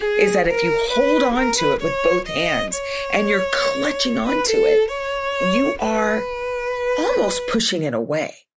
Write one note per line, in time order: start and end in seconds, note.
0.00 0.45 G#4
0.48 0.88 A#4
0.88 1.32 B4
1.35 1.56 A#4
1.56 1.78 B4
1.80 2.24 C#5
2.25 2.70 D#5
2.71 4.25 C#5
4.25 4.47 B4
4.47 4.88 A4
4.88 5.77 C#5
5.79 7.58 B4